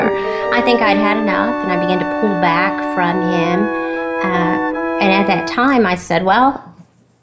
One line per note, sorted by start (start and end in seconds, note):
0.00 0.23 G3
0.00 1.24 G4
0.00 0.21 D5
0.00 0.82 A#5
0.22 0.43 A3
0.22 0.41 D#5
0.41 0.60 A#3
0.41 3.08 D5
0.60 0.81 C4
0.82 3.07 D4
0.82 3.49 A5
1.26 3.93 F#4
3.07 3.48 D#4
3.07 5.57 B4
3.51 4.34 E4
3.51 4.33 G#5
3.95 4.31 E4
4.31 4.75 D#4
4.31 4.72 F#4
4.31 4.73 A5
4.73 5.55 E4
4.73 5.57 E4
4.73 5.55 G#5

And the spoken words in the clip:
anger. I think I'd had enough and I began to pull back from him. Uh, and at that time, I said, well,